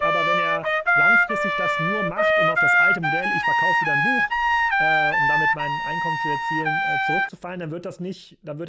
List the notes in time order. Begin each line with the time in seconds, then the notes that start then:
0.00 D5
0.63 D#5
0.85 F5
1.28 D5
2.16 D#5
2.55 F5
3.02 G5
3.22 G#5
3.43 A#5
3.84 G#5
4.30 A#5
4.70 G5
5.12 A5
5.58 A#5
6.64 G5